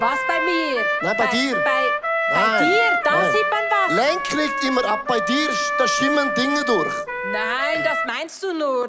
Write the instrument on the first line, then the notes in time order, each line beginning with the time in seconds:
trumpet
0.00 C5
0.75 D5
1.00 E5
1.51 D5
2.02 E5
2.52 F5
3.02 D5
3.52 E5
4.05 C#5
5.05 D5
7.06 B4
7.57 E5